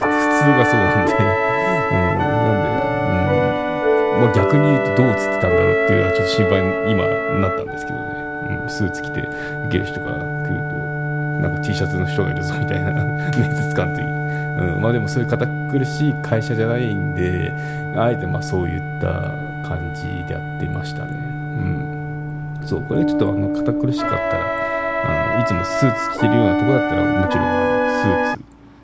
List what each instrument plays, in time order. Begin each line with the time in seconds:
0.00 tuba D4, trombone F#4, horn A4, trumpet D5
1.06 tuba C#4, trombone E4, trumpet E5
2.17 tuba D4, trombone D4, trumpet F#5
2.75 tuba C#4
3.26 tuba B3, horn B4
3.81 tuba A3
4.35 tuba G3, trumpet E5
5.45 tuba A3, trombone C#4, horn A4
7.63 tuba D3, trombone D4, trumpet F#5
22.92 tuba D4
23.97 tuba C#4, trombone E4, trumpet E5
26.17 tuba D4, trombone D4, trumpet F#5
27.25 tuba B3, horn B4, trumpet G#5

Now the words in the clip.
普通がそうなんで、うん、なんで、うん、まあ、逆に言うとどう映ってたんだろうっていうのはちょっと心配に今なったんですけどね、うん、スーツ着て受ける人が来ると。なんか T シャツの人がいるぞみたいな 面接官という、うん。まあ、でもそういう堅苦しい会社じゃないんであえてまあそういった感じでやってましたね、うん、そうこれちょっとあの堅苦しかったらあのいつもスーツ着てるようなとこだったらもちろんあのスーツ